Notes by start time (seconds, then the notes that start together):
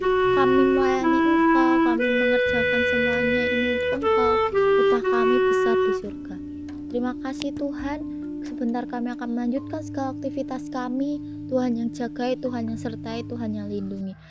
0.00 F#4
1.00 E4
1.97 B4
4.01 A4
4.51 G4
5.00 F#4
5.99 D4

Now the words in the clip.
kami melayani Engkau, kami mengerjakan semuanya ini untuk Engkau, upah kami besar di surga. Terima kasih Tuhan, sebentar kami akan melanjutkan segala aktivitas kami. Tuhan yang jagai, Tuhan yang sertai, Tuhan yang lindungi.